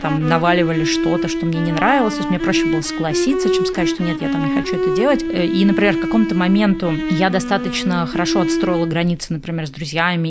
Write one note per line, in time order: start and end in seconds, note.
0.00 0.21 C#4
0.21 0.43 B3
0.44 1.53 E4
1.53 2.39 D4
2.39 2.83 E4
2.84 3.06 D#4
3.10 3.29 F4
3.29 3.73 F#4
3.76 3.98 E4
3.98 4.19 D#4
4.19 4.63 C#4
4.63 5.07 F#4
5.08 6.83 E4
6.83 7.27 D#4
7.28 8.13 B3
8.13 9.01 E4